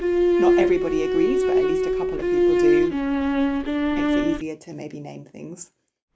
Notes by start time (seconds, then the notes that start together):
0.00 F4
0.72 F#4
2.20 F4
2.90 C#4
3.65 D4